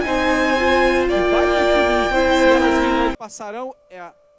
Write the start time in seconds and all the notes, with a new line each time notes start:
0.00 C4 D#4 C5 G#5
0.58 F4
1.07 A#3 D5 G5
2.10 C4 E4 C5
2.60 A#4